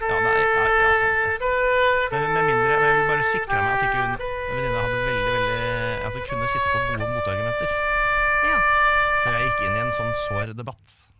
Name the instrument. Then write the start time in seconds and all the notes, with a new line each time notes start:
oboe
0.00 A4
1.40 B4
2.10 A4
3.47 G4
4.19 B4
6.27 C#5
6.99 D5